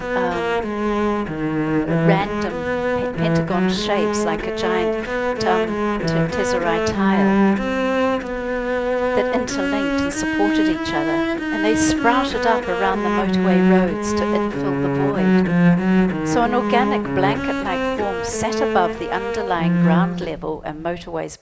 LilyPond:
\new Staff \with { instrumentName = "cello" } { \time 4/4 \tempo 4 = 95 b8 ais8 gis4 dis4 e8 gis8 | b4 e8 fis8 gis4 a4 | b8 a8 gis8 e8 b8 a8 g4 | c'4 b2 cis'4 |
dis'4 e'4 dis'4 cis'8 b8 | ais8 gis8 fis4 gis4 cis4 | fis8 f8 fis8 dis8 gis4 cis8 cis'8 | c'8 ais8 a4 ais4 f4 | }